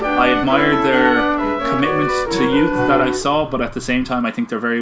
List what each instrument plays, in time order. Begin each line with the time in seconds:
0.00 double bass B3, clarinet D4, flute D5, oboe G5
0.23 oboe F#5
0.46 double bass C#4, clarinet E4, flute B4, oboe E5
0.71 flute A4
0.91 double bass D4, clarinet D4, oboe F#5
1.14 double bass B3, flute D5
1.36 double bass G#3, flute B4, oboe E5
1.59 double bass A#3, clarinet C#4, flute C#5
1.80 double bass B3, clarinet F#4, oboe D5
2.06 flute B4
2.25 double bass F#3, clarinet E4, flute A#4, oboe C#5
2.50 clarinet D4, oboe B4
2.75 double bass B2, flute F#4